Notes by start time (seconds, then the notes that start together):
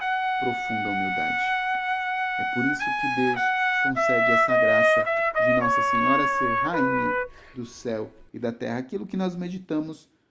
0.00 F#5
2.79 G#5
3.35 F#5
3.95 E5
4.48 D#5
5.05 E5
5.34 D#5
5.60 C#5
6.72 B4